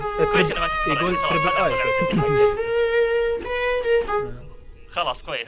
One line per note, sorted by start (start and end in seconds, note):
0.00 0.53 G#4
0.54 1.07 D#5
1.11 1.69 C#5
1.69 2.12 C5
2.17 2.56 G#4
2.56 3.41 A#4
3.44 3.84 B4
3.84 4.05 A#4
4.07 4.28 G#4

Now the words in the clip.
كويس إنه ما تعتبر يقول تربل هذه اي تعتبر. حق لعبته. خلاص كويس.